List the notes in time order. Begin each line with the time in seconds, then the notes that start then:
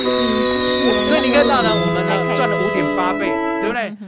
0.00 B3 F#4 B4 D#5
1.58 E3 G#4 E5
2.74 D4
3.18 C#4 E4 A4